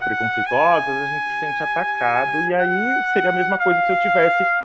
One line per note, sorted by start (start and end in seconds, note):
0.00 0.46 F#5
0.46 2.53 G#5
2.57 3.59 F#5
3.59 4.63 F5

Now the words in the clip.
preconceituosas, a gente se sente atacado, e aí seria a mesma coisa se eu tivesse,